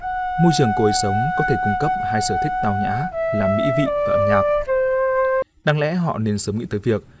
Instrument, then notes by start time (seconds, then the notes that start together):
flute
0.00 F#5
3.12 E5
3.85 D5
4.66 C5